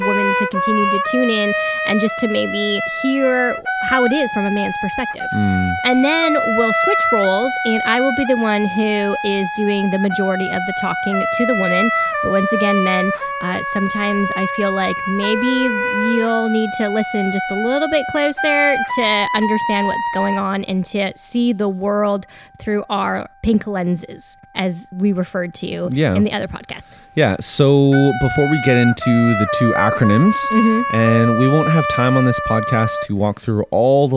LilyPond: \new Staff \with { instrumentName = "trumpet" } { \time 4/4 \tempo 4 = 58 b'8 cis''8 dis''4 e''4. fis''8 | gis''4 fis''4 e''4 fis''4 | gis''4.~ gis''16 fis''4 e''4 d''16~ | d''8. cis''2 b'4 fis''16~ |
fis''4.~ fis''16 g''8 b''8 ais''4 g''16~ | g''1~ | g''2. fis''4 | e''8 d''8 cis''4 d''2 | }